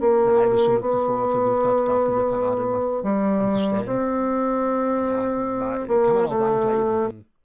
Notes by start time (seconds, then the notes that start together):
0.00 A#3
0.80 B3
3.03 G3
3.86 C4
5.87 A#3
6.28 A3